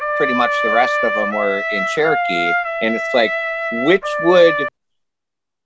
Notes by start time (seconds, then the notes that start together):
0.00 D5
1.31 E5
2.03 F5
2.64 E5
4.02 D5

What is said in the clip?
pretty much the rest of them were in Cherokee. And it's like, which would